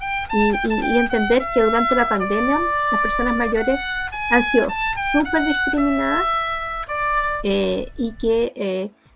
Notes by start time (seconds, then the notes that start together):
0.00 G5
0.29 A5
0.53 G5
0.70 A5
0.82 G5
1.09 F#5
1.39 E5
2.19 D5
3.55 F#5
4.11 G#5
4.68 A5
4.95 G5
5.24 F#5
5.76 E5
6.88 D5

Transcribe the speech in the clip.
entender que durante la pandemia las personas mayores han sido súper discriminadas eh, y, que, eh,